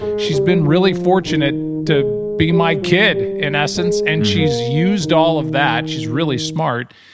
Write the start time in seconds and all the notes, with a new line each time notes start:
0.00 G#3
0.32 G3
0.63 F3
1.26 D#3
1.86 G#3
2.50 G3
2.81 F3
3.12 G3
3.75 G#3
4.37 A#3
5.00 D#3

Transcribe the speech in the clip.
she's been really fortunate to be my kid in essence. And mm-hmm. she's used all of that. She's really smart